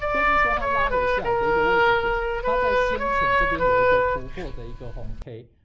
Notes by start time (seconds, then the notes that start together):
0.00 D5
0.60 C#5
0.90 B4
1.24 A#4
2.43 B4
2.99 C#5
3.59 B4